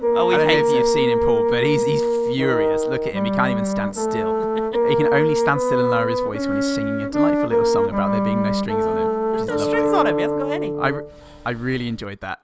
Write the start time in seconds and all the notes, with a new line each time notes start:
0.00 A#3
2.36 D#3
3.13 G3
3.95 A3
4.72 A#3
5.51 B3
6.32 C#4
7.12 D4
7.49 A#3
7.91 G3
8.67 A3
9.47 D3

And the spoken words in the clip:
Oh, I don't know if hates you've seen him, Paul, but he's he's furious. Look at him; he can't even stand still. he can only stand still and lower his voice when he's singing a delightful little song about there being no strings on him, There's no lovely. strings on him. He hasn't got any. I, I really enjoyed that.